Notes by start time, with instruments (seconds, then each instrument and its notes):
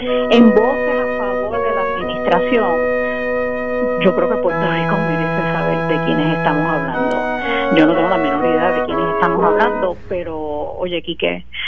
0.00 tuba B3, trombone F#4, horn B4, trumpet D#5
1.50 tuba A#3, horn C#5, trumpet C#5
1.99 tuba B3, horn B4, trumpet D#5
4.46 tuba E3, trombone E4, trumpet G#5
6.93 tuba B3, trombone D#4, trumpet F#5
7.41 tuba A#3, trombone C#4, horn C#5
7.90 trombone F#4, trumpet E5
8.39 tuba B3, horn B4, trumpet D#5
8.88 tuba C#4, trombone E4, horn G#4, trumpet C#5
9.38 tuba G#3, trombone D#4, trumpet B4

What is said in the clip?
en voces a favor de la administración yo creo que Puerto Rico merece saber de quiénes estamos hablando. Yo no tengo la menor idea de quiénes estamos hablando, pero oye, Quique,